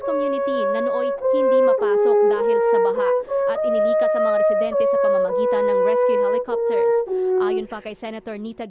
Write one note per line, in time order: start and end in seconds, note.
0.00 1.18 C#5
1.20 1.78 C5
1.78 2.36 G#4
2.36 2.94 A#4
2.94 3.23 B4
3.27 3.54 C#5
3.54 4.71 D#5
4.71 5.28 C#5
5.28 6.46 B4
6.48 7.06 A#4
7.06 7.65 F#4